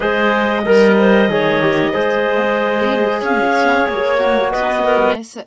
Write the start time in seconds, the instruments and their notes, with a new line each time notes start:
0.00 cello G#3, trombone G#4, clarinet C5 D#5
0.64 cello G3, clarinet A#4, trombone A#4
0.98 clarinet C5
1.28 cello D#3, trombone G#4, clarinet C#5
1.61 trombone G4
1.92 cello G#3, trombone G#4, clarinet C5
3.21 cello C#4, clarinet C#5 F5
3.88 cello A#3, clarinet C#5
4.18 trombone F#4
4.50 cello B3, clarinet B4 D#5
4.83 clarinet A#4